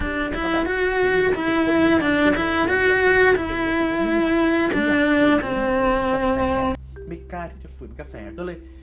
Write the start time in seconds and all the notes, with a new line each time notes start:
0.00 D4
0.34 E4
0.65 F#4
1.35 E4
2.00 D4
2.36 E4
2.68 F#4
3.36 E4
4.73 D4
5.41 C4